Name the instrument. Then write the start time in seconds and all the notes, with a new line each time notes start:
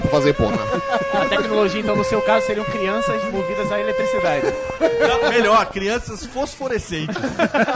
violin
0.00 C5
0.34 C#5
1.82 C5
2.59 C#5
3.33 C5
4.79 A#4